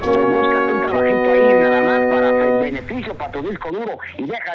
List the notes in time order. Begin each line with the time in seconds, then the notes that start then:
0.00 A#3 C#4 F#4 C#5
0.90 B3 D#5